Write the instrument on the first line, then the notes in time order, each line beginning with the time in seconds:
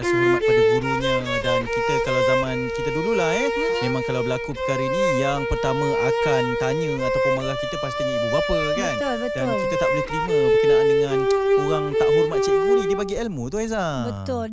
violin
0.02 F4
0.40 A4
0.81 A#4
1.01 C5
1.25 C#5
1.42 C5
1.65 A#4
2.05 C5
2.46 A#4
4.55 C5
5.35 A#4
6.98 C5
7.40 D5
9.45 C5
10.08 A#4
10.28 A4
11.08 G4
11.91 A4
12.31 G4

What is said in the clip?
rasa hormat pada gurunya dan kita kalau zaman kita dululah eh hmm. memang kalau berlaku perkara ini yang pertama akan tanya ataupun marah kita pastinya ibu bapa kan? Betul, betul. dan kita tak boleh terima berkenaan dengan orang tak hormat cikgu ni. Dia bagi ilmu tu Aiza betul.